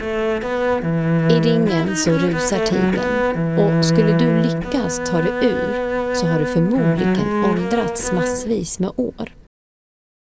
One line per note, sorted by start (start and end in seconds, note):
0.00 0.42 A3
0.42 0.82 B3
0.82 1.67 E3
1.68 1.87 E4
1.87 2.08 D#4
2.10 2.31 C#4
2.32 2.53 B3
2.53 2.72 A3
2.72 2.93 F#3
2.96 3.35 B3
3.35 4.61 E3
4.63 6.75 B3
6.76 6.97 E3
6.97 7.17 F#3
7.17 7.57 G#3
7.57 7.99 A#3
8.03 8.45 B3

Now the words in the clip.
I ringen så rusar tiden och skulle du lyckas ta dig ur så har du förmodligen åldrats massvis med år.